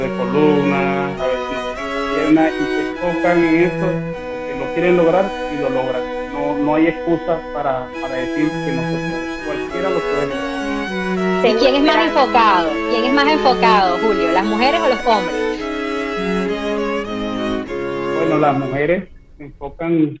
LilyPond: <<
  \new Staff \with { instrumentName = "violin" } { \time 4/4 \tempo 4 = 102 cis''2 dis''4 e''4 | fis''4 gis''2 fis''4~ | fis''1~ | fis''4. gis''2~ gis''8~ |
gis''8 e''4 fis''4. e''8 dis''8~ | dis''8 e''4 cis''4 dis''4 e''8~ | e''8 fis''2 e''4. | dis''8 cis''8 dis''4 cis''2 | }
  \new Staff \with { instrumentName = "violin" } { \time 4/4 ais'2 b'4 cis''4 | b'1~ | b'1~ | b'1~ |
b'8 cis''2 b'8 ais'8 b'8~ | b'4. a'2 gis'8~ | gis'8 cis''4 b'8 a'8 gis'4.~ | gis'4. fis'8 f'2 | }
  \new Staff \with { instrumentName = "viola" } { \time 4/4 fis'2. gis'4 | fis'4 e'2 dis'4~ | dis'1~ | dis'4. e'2~ e'8 |
fis'8 gis'4 cis'4 fis'4.~ | fis'8 e'2 fis'4 e'8~ | e'4. dis'2 cis'8~ | cis'4 c'4 gis2 | }
  \new Staff \with { instrumentName = "cello" } { \time 4/4 fis2 b4 cis'4 | dis'4 e'4 e4 b4~ | b1~ | b4. e'4 e4 e'8 |
dis'8 cis'8 b8 ais8 gis8 fis4 b8 | a8 gis4 a4 gis8 fis8 cis'8~ | cis'8 a4 b4 cis'4 fis8 | gis4 gis,4 cis2 | }
>>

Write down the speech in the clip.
de columna, a veces no tienen una pierna y se enfocan en eso porque lo quieren lograr y lo logran no, no hay excusa para, para decir que no se puede. Cualquiera lo puede lograr. ¿Y quién es más enfocado? ¿Quién es más enfocado, Julio? ¿Las mujeres o los hombres? Bueno, las mujeres se enfocan,